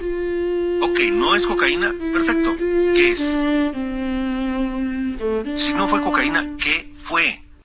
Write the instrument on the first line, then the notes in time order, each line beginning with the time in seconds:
viola
0.00 F4
2.00 E4
2.59 F4
3.17 D4
3.73 C4
5.19 A3
5.44 D4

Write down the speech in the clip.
Ok, no es cocaína, perfecto. ¿Qué es? Si no fue cocaína, ¿qué fue